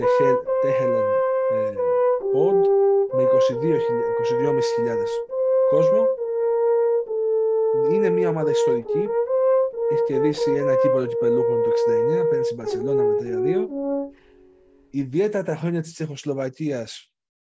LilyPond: \new Staff \with { instrumentName = "horn" } { \time 4/4 \tempo 4 = 136 b'4 c''2. | b'4 g'2 c''4 | ais'1 | c''2 ais'2 |
a'2. ais'4 | gis'8 ais'8 c''4 ais'4 a'8 ais'8 | c''4 ais'2.~ | ais'8 gis'16 fis'16 gis'4 fis'4 cis'4 | }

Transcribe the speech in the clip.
Τέχελεν Pod με 22.500 κόσμο. Είναι μια ομάδα ιστορική. Έχει κερδίσει ένα κύπελο κυπελούχων το 69, παίρνει στην Παρσελώνα με 3-2. Ιδιαίτερα τα χρόνια της Τσεχοσλοβακίας